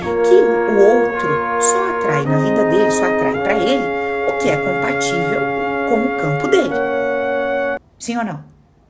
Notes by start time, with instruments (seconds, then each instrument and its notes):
0.00 trombone A#3, tuba A#3, horn F4, trumpet C#5
1.13 trombone F4, horn A#4
2.23 tuba C4, trombone D#4, horn G#4, trumpet D#5
3.33 tuba C#4, trombone C#4, trumpet F5
4.44 tuba C#3
5.58 tuba C#4
6.67 tuba A#3, horn C#5, trumpet F#5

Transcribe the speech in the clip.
que o outro só atrai na vida dele, só atrai para ele o que é compatível com o campo dele. Sim ou não?